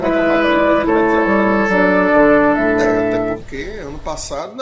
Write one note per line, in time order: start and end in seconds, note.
0.00 0.85 G#3
0.00 1.69 E4
0.00 0.86 B4
0.00 0.42 E5
0.42 0.85 D5
0.86 1.25 A3
0.86 3.39 A4
0.86 1.70 C#5
1.25 1.68 G3
1.68 2.10 F#3
1.68 3.38 D4
1.68 2.54 D5
2.13 2.55 D3
2.54 3.39 A2
2.54 3.38 E5